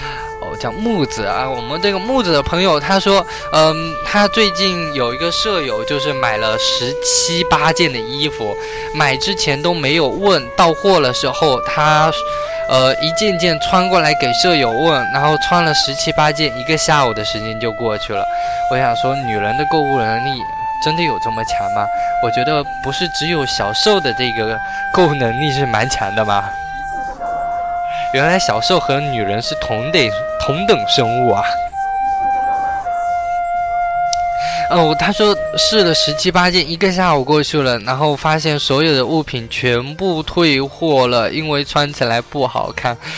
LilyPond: \new Staff \with { instrumentName = "flute" } { \time 4/4 \tempo 4 = 53 a'2. d''4~ | d''4 c''4 b'4 a'4~ | a'4 cis''4 d''4 e''4 | f''4 g''4 e''2 |
f''4 g''4 a''4 f''4 | g''1 | f''2 dis''4 f''4 | g''4 f''2 dis''4 | }